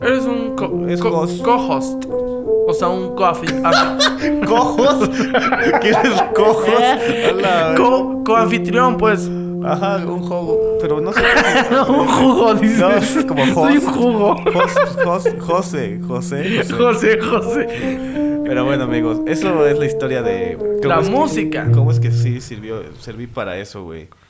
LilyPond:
\new Staff \with { instrumentName = "tuba" } { \time 4/4 \tempo 4 = 86 c'4 f4 c'4 b8 a8 | b4 c'4 d'4 c'4 | ais4 a4 ais4 c'4 | f2. a4 |
ais4 c'2. | f1~ | f4 ais8 c'8 d'4 dis'4 | a4 ais8 gis8 g8 dis8 ais,4 | }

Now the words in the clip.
Eres un co- Es co- host. co-host. O sea, un co-afi- afi- ¿Cojos? ¿Quieres cojos? Hola, co- co-anfitrión, pues. Ajá, un juego. Pero no sé qué. un jugo, dices. No, es como Soy un host. jugo. Jos- Jos- José, José, José. José, José. Pero bueno, amigos, eso es la historia de... La que- música. ¿Cómo es que sí sirvió, serví para eso, güey?